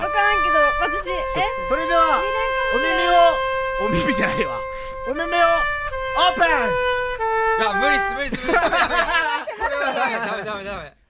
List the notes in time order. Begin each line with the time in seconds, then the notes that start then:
0.00 D5
1.05 C5
5.14 D5
5.91 C5
6.44 B4
7.18 A4
7.70 G4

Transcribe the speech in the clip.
わからんけど、私、え？それではおもしれん。耳を、お耳じゃないわ。お耳を、オープンいや、無理っす、無理っす、無理っす。これはダメ、ダメ、ダメ、ダメ。